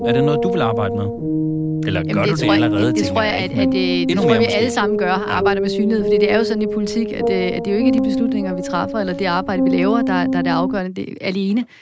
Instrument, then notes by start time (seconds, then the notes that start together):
tuba
0.00 A#3
1.18 D#3
2.41 D#4
2.99 C#4
3.55 C4
4.18 A#3
4.77 G#3
5.38 G3
5.98 G#3
7.19 A#3
7.78 C4
8.38 C#4
9.55 C4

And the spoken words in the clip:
Er det noget, du vil arbejde med? Eller gør Jamen, det du det allerede, Det, det tror jeg, at, at, at det, det tror jeg, vi alle sammen gør, arbejder med synlighed, fordi det er jo sådan i politik, at det, at det er jo ikke de beslutninger, vi træffer, eller det arbejde, vi laver, der, der er det afgørende det, alene.